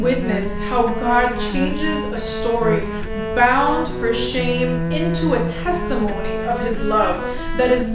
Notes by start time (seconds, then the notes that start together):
0.01 E3
0.21 F#3
0.44 G#3
0.89 A3
1.32 G#3
1.53 F#3
1.71 G#3
2.18 A3
2.61 E3
2.82 G#3
3.04 A3
3.47 B3
3.88 B2
4.37 E3
5.64 G#3
6.10 A3
6.51 B3
6.76 C#4
6.98 D#4
7.16 B3
7.37 E4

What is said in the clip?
witness how God changes a story bound for shame into a testimony of his love that is